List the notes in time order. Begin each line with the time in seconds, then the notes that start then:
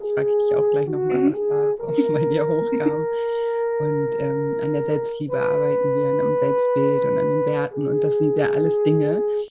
0.00 G#4
0.87 F#4
1.32 G#4
1.79 A#4
5.28 B4
7.71 G#4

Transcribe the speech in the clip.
Frage ich dich auch gleich nochmal, mhm. was da so bei dir hochkam. Und ähm, an der Selbstliebe arbeiten wir, und am Selbstbild und an den Werten. Und das sind ja alles Dinge,